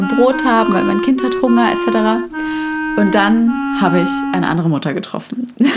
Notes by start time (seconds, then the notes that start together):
0.00 C#4
0.28 D#4
0.54 F4
1.15 F#4
1.43 F4
2.29 D#4
3.43 C#4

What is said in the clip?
ein Brot haben, weil mein Kind hat Hunger etc. Und dann habe ich eine andere Mutter getroffen,